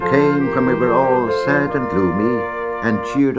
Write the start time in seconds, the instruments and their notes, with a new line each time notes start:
0.00 tuba F3, trombone F4, horn A4, trumpet C5
0.40 trombone G4, horn A#4
0.63 tuba E3
0.81 tuba F3, horn A4
1.01 tuba G3, horn A#4
1.23 tuba A3, trombone F4, horn C5
1.44 tuba F3
1.64 tuba A#3, horn A#4, trumpet D5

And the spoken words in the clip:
came when we were all sad and gloomy and cheered